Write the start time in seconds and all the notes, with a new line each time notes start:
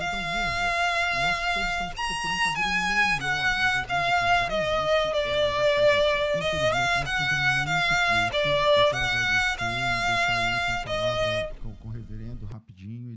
0.00 F5
1.96 A#5
2.55 G#5
3.20 F#5
3.88 F5
4.49 D#5
5.13 D5
6.40 D#5
6.72 F5
7.05 F#5
7.66 F5
8.32 D5
8.92 F#5
9.58 F5
10.86 D#5